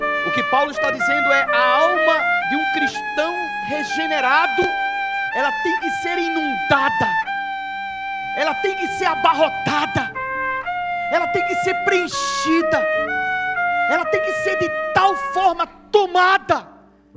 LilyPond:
\new Staff \with { instrumentName = "trumpet" } { \time 4/4 \tempo 4 = 124 d''4. dis''8 f''4 d''4 | dis''8 f''8 g''4 gis''2 | g''2. a''4 | g''2 a''4 g''4~ |
g''1~ | g''4 c''4 f''2~ | f''4 cis''4 dis''4 fis''4 | f''4 dis''2 cis''4 | }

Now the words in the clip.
O que Paulo está dizendo é a alma de um cristão regenerado, ela tem que ser inundada. Ela tem que ser abarrotada. Ela tem que ser preenchida. Ela tem que ser de tal forma tomada